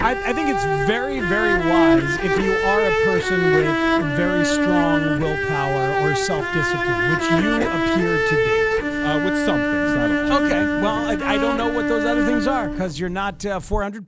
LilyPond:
\new Staff \with { instrumentName = "cello" } { \time 4/4 \tempo 4 = 150 g'2. f'4 | e'4 f'8 g'8 a'2 | fis'4 e'4 d'2~ | d'4 g'2. |
f'2 e'8 d'8 e'4 | a'2 d'2~ | d'1 | cis'4 d'2. | }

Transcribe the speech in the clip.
I, I think it's very, very wise if you are a person with very strong willpower or self discipline, which you appear to be. Uh, with some things, not all. Okay. Well, I, I don't know what those other things are because you're not uh, 400